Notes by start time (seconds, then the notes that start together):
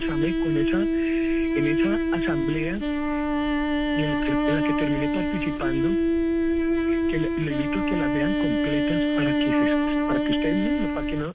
0.00 E4
2.79 D4
5.61 E4
7.48 D4